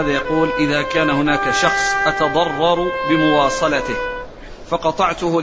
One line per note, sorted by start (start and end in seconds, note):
0.00 0.24 C5
0.24 0.74 B4
0.74 1.25 C5
1.25 2.74 G4
2.74 3.74 C5
3.74 4.24 B4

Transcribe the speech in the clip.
هذا يقول إذا كان هناك شخص أتضرر بمواصلته فقطعته